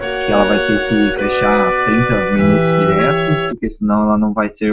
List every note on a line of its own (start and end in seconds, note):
0.00 1.18 A#3
0.00 2.35 F#4
0.00 1.17 C#5
0.00 1.18 F#5
1.17 2.37 B3
1.17 2.93 B4
1.17 2.38 D5
2.35 3.52 E3
2.35 3.52 G4
2.35 3.52 E5
2.97 3.52 C#5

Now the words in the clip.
que ela vai ter que fechar 30 minutos direto, porque senão ela não vai ser